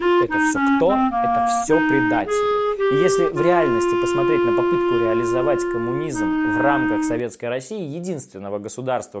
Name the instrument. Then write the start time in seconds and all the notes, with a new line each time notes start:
clarinet
0.00 F4
0.28 D#4
0.53 C#4
0.86 C4
1.10 A#3
1.67 D#4
2.24 G#4
2.76 G4
3.33 F4
6.11 D#4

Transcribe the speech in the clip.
это все кто? Это все предатели. И если в реальности посмотреть на попытку реализовать коммунизм в рамках Советской России, единственного государства,